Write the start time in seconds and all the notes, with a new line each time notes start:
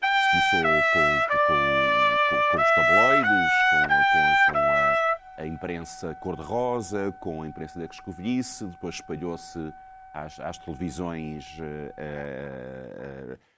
0.02 G5
0.64 E5
1.29 D5
2.57 E5
3.23 F#5
3.88 G5
4.53 E5
5.18 F#5